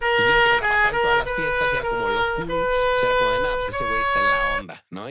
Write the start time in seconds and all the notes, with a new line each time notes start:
0.01 A#4
0.61 G#4
0.92 A#4
1.25 B4
1.82 A#4
2.49 B4
3.71 C#5